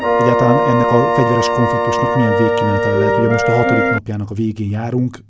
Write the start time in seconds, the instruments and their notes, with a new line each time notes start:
0.00 tuba A#3, trombone F4, horn D5, trumpet A#5
2.19 trombone A#4
2.93 tuba G3
3.27 tuba A#3, trumpet F5
3.63 tuba C4